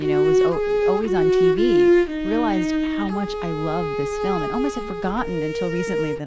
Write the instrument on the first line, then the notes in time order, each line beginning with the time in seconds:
viola
0.01 F#4
0.52 G#4
1.04 F#4
1.56 F4
2.07 D#4
3.08 G#4
5.17 A#4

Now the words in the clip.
You know, it was o- always on TV. Realized how much I love this film and almost had forgotten until recently that